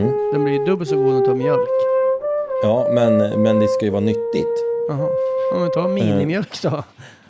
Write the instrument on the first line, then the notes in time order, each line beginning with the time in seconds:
horn
0.00 G#4
0.85 G4
1.39 B4
1.65 C5
2.20 D5
2.47 C5
2.76 D5
3.29 C5
3.87 A#4
4.95 C5